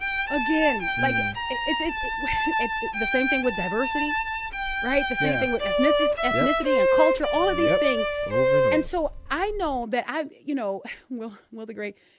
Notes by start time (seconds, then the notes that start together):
0.00 G5
0.27 A5
0.80 G5
1.34 A#5
1.87 A5
2.93 G5
3.43 A5
4.52 G5
5.59 D5
6.17 E5
6.64 C5
7.23 D5
8.30 C5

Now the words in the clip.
again. Like Mm. it, it's it, it, it's the same thing with diversity. Right, the same Yeah. thing with ethnicity, ethnicity and culture, all of these Yep. things. Over and over. And so I know that I, you know, Will, Will the Great,